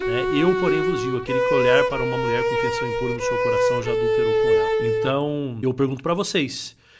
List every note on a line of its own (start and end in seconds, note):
0.00 1.26 F#4
1.27 1.90 B4
1.90 3.18 A#4
3.18 3.82 B4
3.84 5.11 A4